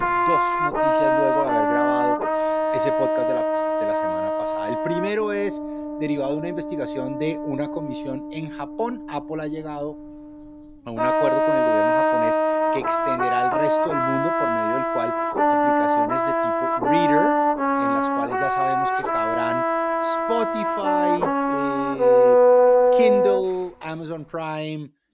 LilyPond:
\new Staff \with { instrumentName = "trombone" } { \time 4/4 \tempo 4 = 82 f'4 dis'4 d'4 dis'4~ | dis'2. d'4~ | d'1~ | d'2. dis'4~ |
dis'4. e'8 fis'8 dis'8 e'4~ | e'4 d'4 e'4 d'4 | cis'4 fis'4 e'2~ | e'8 d'8 cis'4 b2 | }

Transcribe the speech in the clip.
dos noticias luego de haber grabado ese podcast de la, de la semana pasada. El primero es derivado de una investigación de una comisión en Japón. Apple ha llegado a un acuerdo con el gobierno japonés que extenderá al resto del mundo por medio del cual aplicaciones de tipo Reader, en las cuales ya sabemos que cabrán Spotify, eh, Kindle, Amazon Prime,